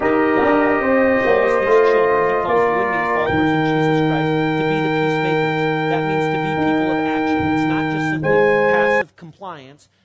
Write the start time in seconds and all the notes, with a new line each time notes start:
0.00 D#4 G4 A#4 D#5
0.42 D4
0.79 C4 C5
1.25 A#3
1.66 A3 F4
2.46 A#3 A#4 D5
3.25 D#3 D#4 G5
6.57 D#4
7.39 D#3
8.22 G#3 C5 G#5